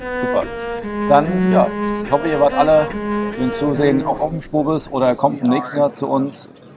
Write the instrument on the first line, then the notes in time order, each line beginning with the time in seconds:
cello
0.00 B3
0.43 A#3
0.82 G#3
1.27 F#3
1.63 G#3
2.09 A#3
2.50 C4
2.69 A#3
2.92 G#3
3.33 A#3
3.74 D#3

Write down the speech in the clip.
Super. Dann, ja, ich hoffe, ihr wart alle, die uns zusehen, auch auf dem Schwobis oder kommt im nächsten Jahr zu uns.